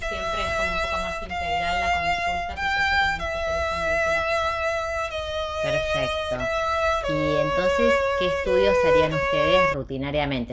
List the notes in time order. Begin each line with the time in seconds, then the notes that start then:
0.01 E5
1.29 F5
2.56 G5
3.19 E5
5.10 D#5
6.39 E5
7.03 C#5
8.45 B4
9.11 C#5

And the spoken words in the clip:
siempre es como un poco más integral la consulta si se hace con un especialista en medicina fetal. Perfecto. Y entonces, ¿qué estudios harían ustedes rutinariamente